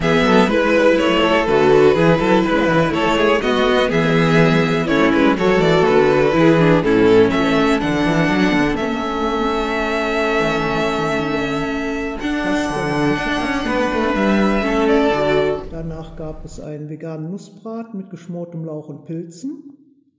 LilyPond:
<<
  \new Staff \with { instrumentName = "violin" } { \time 4/4 \tempo 4 = 123 e''4 b'4 cis''4 b'4~ | b'2 cis''4 dis''4 | e''2 cis''8 b'8 cis''8 d''8 | b'2 a'4 e''4 |
fis''2 e''2~ | e''1~ | e''4 fis''2.~ | fis''4 e''4. d''4. | }
  \new Staff \with { instrumentName = "violin" } { \time 4/4 gis'8 a'8 b'4. a'4. | gis'8 a'8 b'4 a'8 gis'8 fis'4 | gis'2 e'4 a'4~ | a'4 gis'4 e'4 a'4~ |
a'1~ | a'1~ | a'1 | b'2 a'2 | }
  \new Staff \with { instrumentName = "viola" } { \time 4/4 b4 e'2 fis'4 | e'2. b4~ | b2 cis'4 fis'4~ | fis'4 e'8 d'8 cis'2 |
d'2 cis'2~ | cis'1~ | cis'4 d'2.~ | d'2 cis'4 fis'4 | }
  \new Staff \with { instrumentName = "cello" } { \time 4/4 e8 fis8 gis4 a4 d4 | e8 fis8 gis8 e8 a4 b4 | e2 a8 gis8 fis8 e8 | d4 e4 a,4 a4 |
d8 e8 fis8 d8 a2~ | a1~ | a4 d'4 d4 d'8 cis'8 | b8 a8 g4 a4 d4 | }
>>